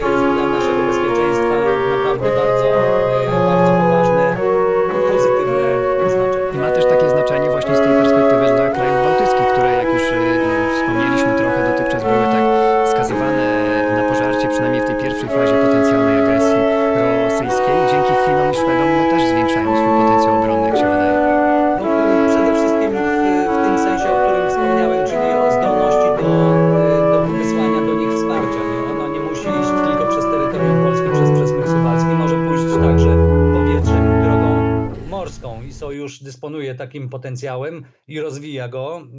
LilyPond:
<<
  \new Staff \with { instrumentName = "flute" } { \time 4/4 \tempo 4 = 55 cis''2 dis''4 gis''4 | cis''2 dis''4 e''4 | fis''4 gis''2 fis''4 | gis''2 e''2 |
fis''4 gis''4 a''8. gis''16 fis''4 | e''4 fis''2 e''8 d''8 | cis''8 d''8 cis''2 d''4 | cis''8 b'2~ b'8 a'4 | }
  \new Staff \with { instrumentName = "horn" } { \time 4/4 gis'4 ais'4 c''4 cis''8 b'8 | ais'8 b'8 cis''4 b'4 cis''4 | b'2 cis''2 | c''2 cis''2 |
b'2 cis''4 d''4 | a'2 d''8 cis''8 b'8 a'8 | gis'4 a'2.~ | a'2 gis'4 e'4 | }
  \new Staff \with { instrumentName = "clarinet" } { \time 4/4 f'4. g'8 gis'2 | fis'2. gis'4 | fis'4 e'2 a'4 | dis'2 gis'4 a'4 |
fis'4 e'2 d'4 | e'4 d'8 e'8 fis'4 b4 | e'2. d'8 e'8 | fis'4 e'4. d'8 cis'4 | }
  \new Staff \with { instrumentName = "double bass" } { \time 4/4 cis'8 c'8 ais4 gis8 fis8 f4 | fis8 gis8 ais8 fis8 b4 cis'4 | dis'4 e'8 dis'8 cis'8 b8 a4 | gis2 cis'2 |
dis'4 e'4 a4 b4 | cis'4 d'8 cis'8 b8 a8 gis8 fis8 | e4 a4 gis4 fis4 | e8 d8 e4 e,4 a,4 | }
>>